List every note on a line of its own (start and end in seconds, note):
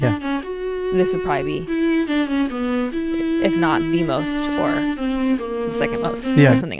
0.00 0.21 D4
0.21 0.41 C#4
0.43 1.67 F#4
1.67 2.07 E4
2.07 2.27 D4
2.27 2.48 C#4
2.50 2.91 B3
2.92 4.16 E4
4.17 4.96 D4
4.96 5.38 C4
5.38 6.21 A#3
6.23 6.61 C4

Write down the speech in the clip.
Yeah. This would probably be, if not the most or the second most. Yeah. There's something